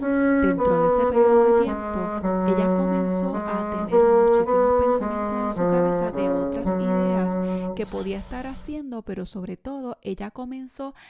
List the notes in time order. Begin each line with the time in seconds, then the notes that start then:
0.00 C#4
0.57 B3
1.13 A#3
1.65 G#3
2.22 F#3
3.31 G#3
3.90 A#3
4.44 B3
4.99 G#3
5.55 F3
6.11 C#3
6.64 F#3